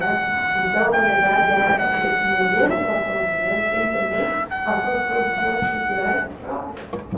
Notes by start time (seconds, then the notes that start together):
0.00 F#5
0.91 G5
1.78 F#5
2.69 E5
4.49 F#5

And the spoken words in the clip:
Né? Então, na verdade, é, esse momento que nós estamos vivendo tem também as suas produções culturais próprias